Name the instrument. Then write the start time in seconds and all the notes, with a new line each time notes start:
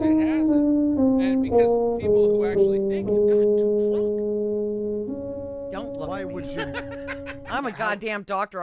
tuba
0.00 D#4
0.48 D4
0.96 C4
1.51 A#3
2.02 G#3
2.53 G3
3.05 G#3
5.07 C#4